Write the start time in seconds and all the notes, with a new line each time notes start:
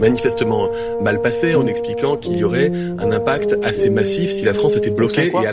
0.00 A#3
2.24 F3
3.00 A#3
3.36 G#3
3.76 G3
4.50 G#3